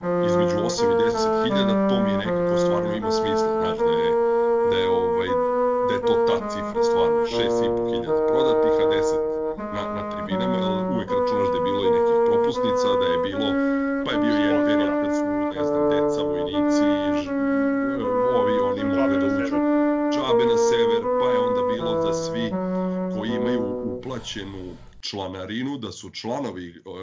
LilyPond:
\new Staff \with { instrumentName = "bassoon" } { \time 4/4 \tempo 4 = 80 f4 ais8 a8 g4 f4 | a4 ais2 b4 | ais8 gis8 ais8. ais,4 dis4~ dis16~ | dis8. gis4 fis4 b4 ais16~ |
ais8. b4 cis'4 d'4~ d'16~ | d'8. d4~ d16 d'4 cis'4 | b4 cis'4 d'4 ais4 | b4 e4 fis4 b,4 | }